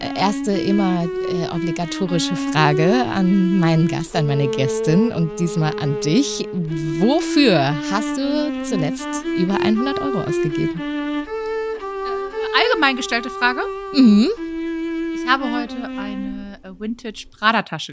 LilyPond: \new Staff \with { instrumentName = "viola" } { \time 4/4 \tempo 4 = 117 cis'4 e'4 fis'4 e'8 dis'8 | cis'4 fis'4 e'2 | a2 gis2~ | gis4 e'2 d'4 |
c'4. d'8 e'8 f'8 g'4 | f'8 e'8 d'4 a'4 g'4 | a'4 g'2. | e'2 d'8 c'4. | }